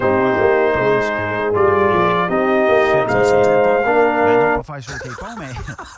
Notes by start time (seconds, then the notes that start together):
0.00 C4 D#4 G4 C5
0.39 A#3
0.78 G#3 G#4
1.53 G3 F4 D5
1.92 F3
2.28 C4 D#4 G4 D#5
2.68 A#3
3.07 G#3 C5 F5
3.84 A#3 D4 A#4